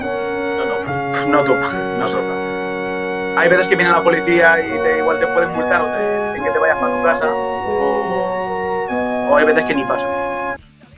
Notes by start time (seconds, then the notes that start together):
0.00 C#4 A#4 F#5
0.86 C#3 G#4 F5
1.69 F#3 A#4 F#5
4.66 A#3 F#4 C#5
5.48 B3 D#5 G#5
5.94 G#3
6.36 C#4 F4 C#5
6.79 B3
7.19 A#3 F#4 A#5
7.62 G#3 B4
8.04 F#3 C#5
8.46 A#4
8.87 B3 D#5 G#5
9.72 C#4 F4 C#5